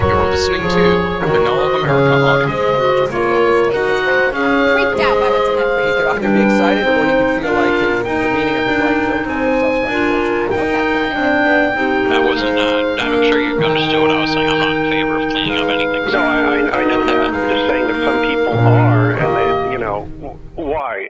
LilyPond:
<<
  \new Staff \with { instrumentName = "oboe" } { \time 4/4 \tempo 4 = 97 cis''2~ cis''8 dis''8 f''4 | dis''4 cis''4 fis''4 f''4 | dis''4 f''4 g''2 | f''4 g''2 gis''4~ |
gis''4 g''2. | f''2 g''2~ | g''4 f''2 dis''4 | f''2. dis''4 | }
  \new Staff \with { instrumentName = "horn" } { \time 4/4 ais'4 gis'4 ais'8 c''8 cis''4 | c''4 ais'4. c''8 cis''4 | c''2 b'4 c''4 | ais'2. c''4 |
ais'2 d''4 g'4 | c''4 ais'2.~ | ais'4 b'4 ais'8 gis'8 fis'4 | b'4 ais'4. gis'8 g'4 | }
  \new Staff \with { instrumentName = "clarinet" } { \time 4/4 fis'4 gis'4 fis'4 gis'4~ | gis'8 fis'8 f'4 fis'4 gis'4~ | gis'2 d'4 dis'4 | f'4 dis'2. |
f'4 dis'4 d'4 dis'4~ | dis'4 d'4 dis'2~ | dis'2 d'4 dis'4~ | dis'2 d'4 ais4 | }
  \new Staff \with { instrumentName = "double bass" } { \time 4/4 fis4 f4 dis4 cis4 | gis4 ais4 dis'4 cis'4 | gis2 g4 c'4 | d'4 dis'4 d'4 c'4 |
d'4 dis'4 c'8 b8 c'8 ais8 | gis4 ais4 dis2~ | dis4 gis4 ais4 b8 ais8 | gis4 ais4 ais,4 dis4 | }
>>